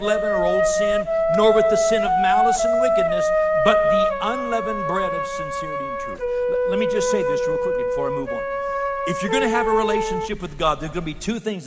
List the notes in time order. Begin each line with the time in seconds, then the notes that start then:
0.00 D#5
1.04 E5
2.05 F#5
2.57 E5
3.08 D#5
4.10 C#5
6.18 B4
8.25 C#5
9.28 A4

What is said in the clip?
leaven or old sin, nor with the sin of malice and wickedness, but the unleavened bread of sincerity and truth. Let, let me just say this real quickly before I move on. If you're going to have a relationship with God, there's going to be two things